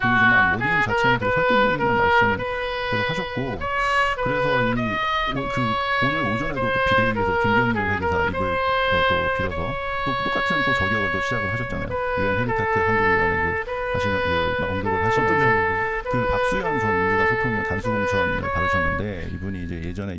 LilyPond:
\new Staff \with { instrumentName = "oboe" } { \time 4/4 \tempo 4 = 101 fis'4 gis'8 ais'8 b'4 ais'4 | b'2 cis''4 b'4 | dis''4 cis''2 c''4 | ais'4 gis'8 ais'8 c''2 |
cis''1 | b'4 a'2 b'4~ | b'4 a'2 b'4 | a'2 b'4 cis''4 | }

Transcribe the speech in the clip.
보이지만 wording 자체는 되게 설득력 있는 말씀을 계속 하셨고 그래서 이그 오늘 오전에도 또 비대위에서 김경률 회계사 입을 어, 또 빌어서 또 똑같은 또 저격을 또 시작을 하셨잖아요. 유엔 헤비타트 한국위원회 그 하시면 그 언급을 하시면서 어떤 내용인가요? 그 박수현 전 민주당 소통위원 단수 공천을 받으셨는데 이분이 이제 예전에